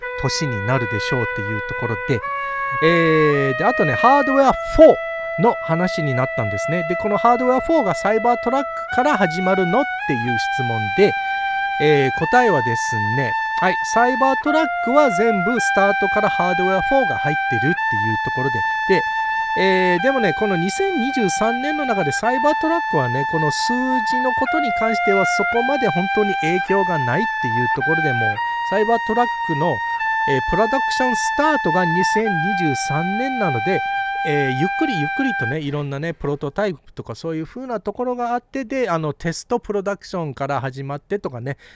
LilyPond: \new Staff \with { instrumentName = "trumpet" } { \time 4/4 \tempo 4 = 54 b'2 cis''4 dis''4 | e''1 | fis''4 gis''16 g''4.~ g''16 a''4~ | a''4 f''4 g''2 |
a''2 g''2 | a''2 f''4 g''4 | a''4 g''8 ais''4. a''4~ | a''4 g''2. | }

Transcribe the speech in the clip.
年になるでしょうっていうところで,、えー、であとねハードウェア4 の話になったんですね。でこのハードウェア4がサイバートラックから始まるのっていう質問で、えー、答えはですねはい、サイバートラックは全部スタートからハードウェア4が入ってるっていうところで、で、えー、でもね、この2023年の中でサイバートラックはね、この数字のことに関してはそこまで本当に影響がないっていうところでも、サイバートラックの、えー、プロダクションスタートが2023年なので、えー、ゆっくりゆっくりとねいろんなねプロトタイプとかそういう風なところがあってであのテストプロダクションから始まってとかね、